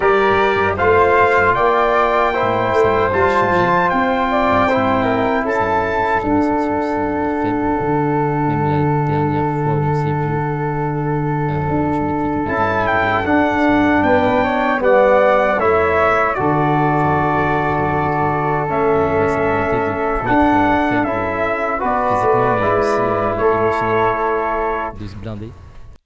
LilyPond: <<
  \new Staff \with { instrumentName = "trumpet" } { \time 4/4 \tempo 4 = 77 d''4 f''4 g''2 | a''4 g''2 a''4 | fis''1~ | fis''1 |
a''8 g''8 fis''4 g''4 fis''4 | e''4 d''2. | e''2 fis''4 e''4 | d''2 cis''2 | }
  \new Staff \with { instrumentName = "flute" } { \time 4/4 ais'4 c''4 d''4 c''4~ | c''4. d''8 c''8 ais'8 a'4~ | a'1~ | a'1~ |
a'2 b'8 cis''8 d''4 | cis''4 a'2.~ | a'1 | b'2 a'2 | }
  \new Staff \with { instrumentName = "trombone" } { \time 4/4 g'4 f'2 e'4 | f'2 e'2 | d'1~ | d'1 |
e'4 d'2 b4 | e'4 fis'2. | cis'2 d'4 e'4 | fis'4 e'2. | }
  \new Staff \with { instrumentName = "tuba" } { \time 4/4 g4 a4 ais4. a8 | g8 f8 c'2 cis'4 | d'2 d2~ | d2. d'4 |
cis'4 d'4 b4 g4 | a4 d2. | a2 d'4 cis'4 | b8 a8 gis4 a2 | }
>>